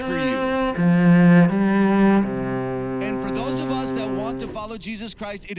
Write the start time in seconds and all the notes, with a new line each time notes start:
0.00 C4
0.77 F3
1.49 G3
2.24 C3